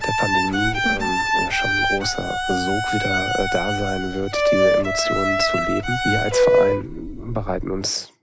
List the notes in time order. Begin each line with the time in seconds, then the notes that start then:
0.00 A5
0.53 F#5
0.74 G5
0.99 A5
1.50 G5
2.00 F#5
4.33 D5
4.84 E5
5.82 F#5
6.31 B4